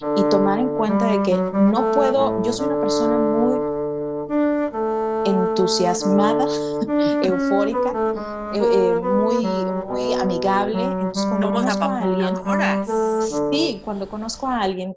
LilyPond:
\new Staff \with { instrumentName = "bassoon" } { \time 4/4 \tempo 4 = 140 d2 g4 fis8 g8 | a4 a,4 d2~ | d2 d'4 a4~ | a2 d2 |
d'4 cis'4 b8 a8 gis4 | ais4 b4 fis4 b,4~ | b,4 fis4 g2 | fis4 g4 a4 d4 | }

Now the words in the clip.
y tomar en cuenta de que no puedo, yo soy una persona muy entusiasmada, eufórica, eh, eh, muy, muy amigable. Entonces, cuando conozco a alguien Sí, cuando conozco a alguien,